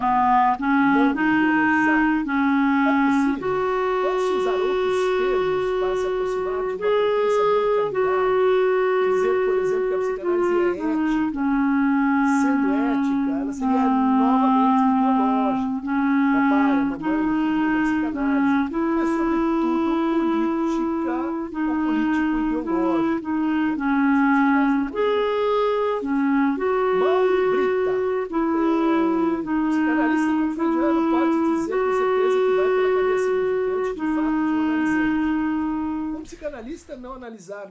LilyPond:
\new Staff \with { instrumentName = "clarinet" } { \time 4/4 \tempo 4 = 53 b8 cis'8 dis'4 cis'4 fis'4~ | fis'2 gis'4 fis'4~ | fis'4 f'8 dis'8 cis'2 | c'2 cis'4 dis'4 |
cis'8 e'2~ e'8 dis'4 | e'8 dis'8 cis'4 gis'4 cis'8 fis'8~ | fis'4 e'4 dis'4 e'4 | fis'2 dis'2 | }